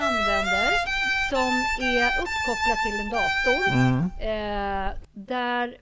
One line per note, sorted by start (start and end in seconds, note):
0.00 0.44 E5
0.44 0.86 F5
0.86 1.30 G5
1.34 1.79 A5
1.80 2.24 G5
2.25 3.13 A5
3.13 4.02 G5